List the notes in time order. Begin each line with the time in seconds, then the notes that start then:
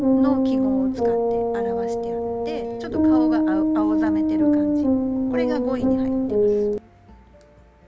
0.00 C4
0.97 A#3
2.94 D#4
4.39 D4
4.83 C4
5.31 B3
5.81 C4
6.29 G#3